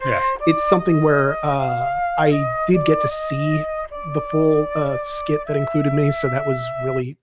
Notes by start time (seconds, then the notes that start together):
0.00 C5
0.39 D5
0.78 D#5
1.57 F5
2.31 D#5
2.73 D5
3.09 D#5
3.90 D5
5.45 E5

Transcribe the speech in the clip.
Yeah. it's something where uh, I did get to see the full uh, skit that included me. So that was really